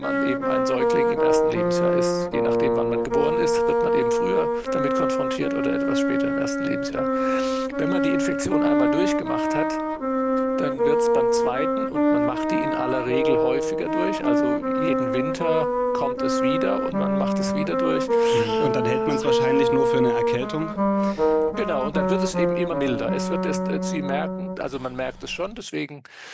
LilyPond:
\new Staff \with { instrumentName = "bassoon" } { \time 4/4 \tempo 4 = 78 cis'8 c'8 ais8 dis8 f4 ais,4 | ais2 c'4 cis'4~ | cis'4 c'4 cis'4 d'4 | dis'4 c'4 ais4 c'8 d'8 |
dis'4 dis4 dis'8 d'8 c'4 | b4 c'4 g4 c'8 ais8 | a4 ais4. gis8 g8 dis8 | gis8 fis8 f8 cis8 fis2 | }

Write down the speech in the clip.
man eben ein Säugling im ersten Lebensjahr ist. Je nachdem, wann man geboren ist, wird man eben früher damit konfrontiert oder etwas später im ersten Lebensjahr. Wenn man die Infektion einmal durchgemacht hat, dann wird es beim zweiten und man macht die in aller Regel häufiger durch. Also jeden Winter kommt es wieder und man macht es wieder durch. Mhm. Und dann hält man es wahrscheinlich nur für eine Erkältung? Genau, und dann wird es eben immer milder. Es wird es, äh, Sie merken, also man merkt es schon, deswegen